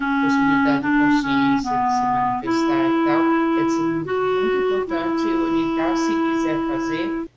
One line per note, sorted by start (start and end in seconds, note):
0.00 0.81 C#4
0.81 1.22 D4
1.22 1.62 C#4
1.62 2.43 B3
2.43 4.05 E4
4.05 4.86 F#4
4.86 7.27 E4